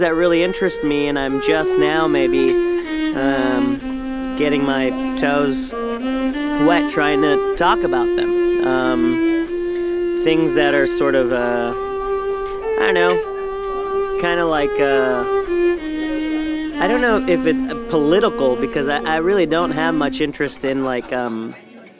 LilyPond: \new Staff \with { instrumentName = "viola" } { \time 4/4 \tempo 4 = 95 ais'2 gis'8 fis'8 f'4~ | f'8 dis'8 cis'4 c'2~ | c'4 ais8 c'8 d'4 g'4 | f'2 e'4 f'4~ |
f'2 g'2 | a'4 g'2 gis'4 | g'8 f'8 dis'4. d'8 c'4 | ais2. c'4 | }